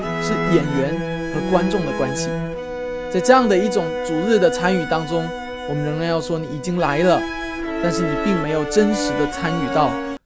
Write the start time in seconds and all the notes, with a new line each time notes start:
0.00 E3 B3 G#4 E5
0.62 A4 F#5
0.86 E4 B4 G#5
1.31 F#3
1.72 G#3
2.14 E3
2.54 B3 D#4 F#5
6.74 E4 G#5
7.62 C#4 A4 E5
8.47 D4 F#5
8.90 B4
9.31 A#3 C#4 C#5